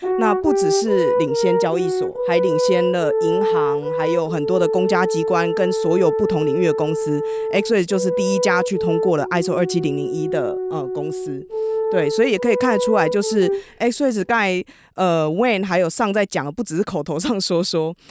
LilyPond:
\new Staff \with { instrumentName = "horn" } { \time 4/4 \tempo 4 = 141 fis'4 g'4 b'4 ais'4 | fis'4 b'2 a'4~ | a'4 b'4 a'2~ | a'1~ |
a'2~ a'8 b'4.~ | b'8 a'4 fis'2~ fis'8~ | fis'2. a'4~ | a'4 b'2 a'8 g'8 | }